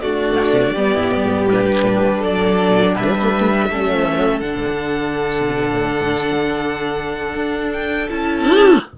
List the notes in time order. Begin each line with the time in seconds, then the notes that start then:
0.00 A3 D4 F#4 D5
0.73 G3 B3 G4
0.94 E4
1.14 G3
1.50 D4 B4
2.19 F#3 A4 D5
2.95 G3 B4 E5
3.69 A3 C#4 A4
4.40 D3 D4 F#5
7.34 D4
7.72 G5
8.09 C#4 E4 A5